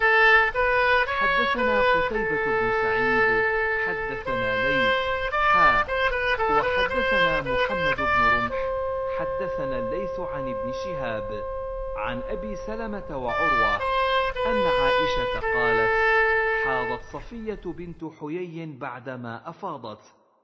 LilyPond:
\new Staff \with { instrumentName = "oboe" } { \time 4/4 \tempo 4 = 113 a'4 b'4 cis''4 b'4 | a'1 | c''2 d''4 c''8 b'8 | a'8 b'8 c''4 b'8 c''8 d''4 |
c''1~ | c''1~ | c''4 d''4 c''4 b'4~ | b'4 a'2. | }